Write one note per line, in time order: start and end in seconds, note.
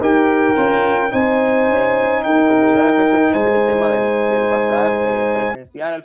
0.00 0.56 D#4
0.00 0.56 G4
0.00 1.12 A#4
0.00 1.12 G5
0.56 1.12 C#4
0.56 1.10 F4
1.10 1.69 C4
1.10 5.54 D#4
1.10 2.23 C5
1.10 2.23 G#5
1.69 2.24 C#4
2.23 3.33 D#4
2.23 3.33 A#4
2.23 3.33 G5
3.33 5.55 G#3
3.33 5.55 C5
3.33 5.55 G#5